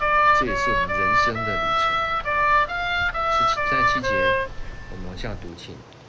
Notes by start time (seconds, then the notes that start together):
0.00 D5
0.46 C#5
0.88 D5
1.34 E5
2.24 D5
2.67 F5
3.13 E5
3.56 D5
4.02 C5